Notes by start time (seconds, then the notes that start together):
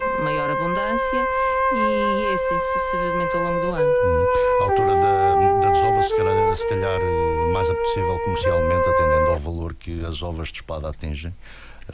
0.00 C5
3.75 B4
4.68 G4
6.09 A4
6.58 A#4
8.42 C5